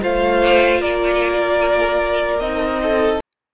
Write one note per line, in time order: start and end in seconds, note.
0.00 0.80 A3
0.00 2.40 F4
0.00 0.81 C5
0.00 0.81 F5
0.80 2.40 A#3
0.80 2.81 A#4
0.80 2.39 D5
2.39 3.20 C4
2.39 3.21 D#4
2.39 3.19 D#5
2.82 3.21 A4